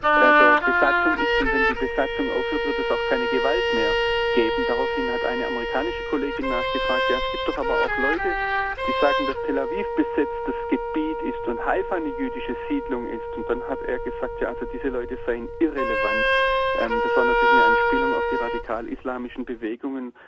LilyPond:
\new Staff \with { instrumentName = "oboe" } { \time 4/4 \tempo 4 = 103 d'4 f'4 ais'8 a'8 ais'4~ | ais'1~ | ais'2. c''4~ | c''4 ais'8 gis'8 g'4 c''4 |
ais'1~ | ais'1~ | ais'2. c''4~ | c''4 ais'2. | }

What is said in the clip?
der Besatzung ist. Und wenn die Besatzung aufhört, wird es auch keine Gewalt mehr geben. Daraufhin hat eine amerikanische Kollegin nachgefragt, ja, es gibt doch aber auch Leute, die sagen, dass Tel Aviv besetztes Gebiet ist und Haifa eine jüdische Siedlung ist. Und dann hat er gesagt, ja, also diese Leute seien irrelevant. Ähm, das war natürlich eine Anspielung auf die radikal-islamischen Bewegungen,